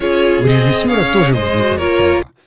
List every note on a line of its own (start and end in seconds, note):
0.00 0.45 C#4
0.00 0.44 F4
0.00 0.88 G#4
0.00 0.45 C#5
0.44 0.89 C4
0.44 1.56 G#4
0.44 0.87 D#5
0.87 1.34 C#4
0.87 1.33 C#5
0.87 1.32 F5
1.32 1.78 G#3
1.32 1.77 C5
1.32 1.77 D#5
1.57 1.80 F#4
1.77 2.23 A#3
1.77 2.23 F4
1.77 2.22 A#4
1.77 2.22 C#5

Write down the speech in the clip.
у режиссера тоже возникают права.